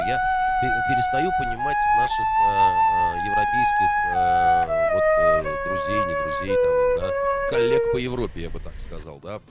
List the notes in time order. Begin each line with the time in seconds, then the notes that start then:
0.00 F#5
1.56 G#5
2.09 A5
3.12 G#5
4.13 F#5
4.67 E5
4.89 D#5
5.43 C#5
6.47 B4
6.99 C#5
7.51 A#4